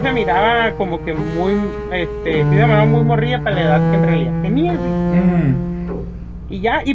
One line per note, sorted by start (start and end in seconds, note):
0.00 1.17 D#3
1.17 2.35 G#3
2.35 3.52 D3
3.52 4.70 E3
4.72 5.89 F3